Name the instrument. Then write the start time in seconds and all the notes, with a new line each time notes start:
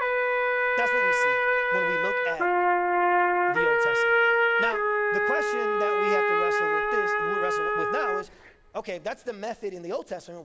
trumpet
0.00 B4
2.40 F4
3.55 A#4
4.73 G#4